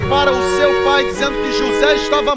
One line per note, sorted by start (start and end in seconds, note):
0.00 1.16 F#3
0.00 1.14 F#4
0.00 1.13 A#4
0.00 1.14 C#5
1.14 2.31 G#3
1.14 2.29 D#4
1.14 2.31 G#4
1.14 2.29 B4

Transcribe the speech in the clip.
para o seu pai, dizendo que José estava